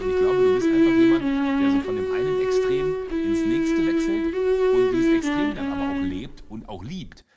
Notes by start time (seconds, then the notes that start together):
0.00 F#4
0.61 E4
1.20 C#4
1.83 F#4
3.10 E4
4.32 F#4
4.93 E4
5.22 D4
5.57 C#4